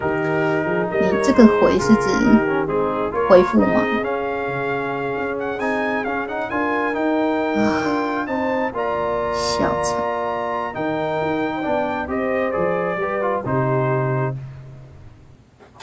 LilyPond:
<<
  \new Staff \with { instrumentName = "trumpet" } { \time 4/4 \tempo 4 = 134 ais'2 dis''8 cis''8 c''4 | ais'2 gis'4 cis''4 | dis''4 f''2. | fis''8 gis''4 f''8 fis''8 gis''4 g''8~ |
g''2~ g''8 a''4 ais''8~ | ais''1 | g''2. dis''4 | d''2 c''2 | }
  \new Staff \with { instrumentName = "horn" } { \time 4/4 g'4. gis'8 ais'4 gis'4~ | gis'4 g'4 dis'4 ais'4 | gis'1~ | gis'2~ gis'8 ais'4.~ |
ais'2~ ais'8 c''4 d''8~ | d''1 | ais'4.~ ais'16 c''16 d''4 c''4~ | c''4 b'4 g'2 | }
  \new Staff \with { instrumentName = "trombone" } { \time 4/4 dis'1 | f'4 dis'8 cis'8 c'4 f'4 | dis'4 cis'2.~ | cis'8 dis'4 cis'8 dis'8 f'4 dis'8~ |
dis'4. f'4 dis'4 f'8~ | f'1 | dis'2 d'4 g'4 | gis'4 g'8 f'8 dis'2 | }
  \new Staff \with { instrumentName = "tuba" } { \time 4/4 dis4. f8 g4 gis4 | cis4 dis4 gis4 ais4 | c'4 cis'4 cis4. cis'8~ | cis'8 c'4 cis'4 d'4 dis'8~ |
dis'4. d'4 c'4 ais8~ | ais1 | dis4 dis'4 b4 c'4 | f4 g4 c2 | }
>>